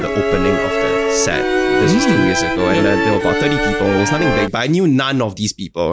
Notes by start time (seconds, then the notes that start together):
0.00 C#4 G#4 C#5 E5
0.67 A4
1.30 D#4 F#4 B4 F#5
1.93 E4 G5
2.56 C#4 A4 A5
3.20 D4 F#5
3.83 A#3 A#4 G5
4.17 A3 C5